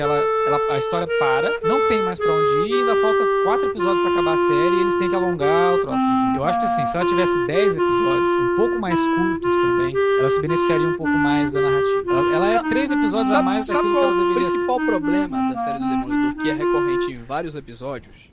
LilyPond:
\new Staff \with { instrumentName = "clarinet" } { \time 4/4 \tempo 4 = 112 a'2 ais'4 a'4 | gis'4 g'2 f'4~ | f'2 g'4 c'4 | ais4 f'4 g'8 f'4.~ |
f'8 e'4 f'4 g'4 f'8~ | f'8 d'4 g'4 f'4 dis'8 | d'8 c'4 f'2 dis'8 | d'8 c'8 ais8 c'8 d'8 dis'8 f'4 | }